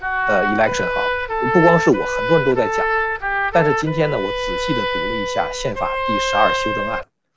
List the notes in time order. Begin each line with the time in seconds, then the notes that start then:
0.00 F#4
0.64 B4
1.28 A4
1.92 B4
2.55 A4
3.20 G4
3.52 A4
3.85 B4
5.75 C5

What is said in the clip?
呃 election 哈。不光是我，很多人都在讲。但是今天呢，我仔细的读了一下宪法第十二修正案，